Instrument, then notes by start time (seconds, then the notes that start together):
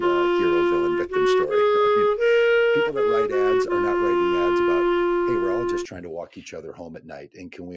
clarinet
0.00 F4
1.09 F#4
1.47 G#4
2.17 A#4
2.93 G#4
3.28 F#4
3.66 F4